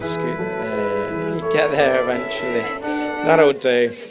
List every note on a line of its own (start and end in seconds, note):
0.00 0.35 E3
0.00 2.79 E4
0.00 0.35 G#4
0.00 1.39 B4
0.37 0.71 F#3
0.37 0.68 A4
0.68 1.06 G#3
0.68 1.03 B4
1.05 1.42 E3
1.05 1.40 G#4
1.40 1.77 A3
1.40 3.52 A4
1.40 1.76 C#5
1.78 2.12 B3
1.78 2.10 D5
2.10 2.83 C#4
2.10 2.81 E5
2.79 3.50 D4
2.79 3.52 D4
2.79 3.52 F#5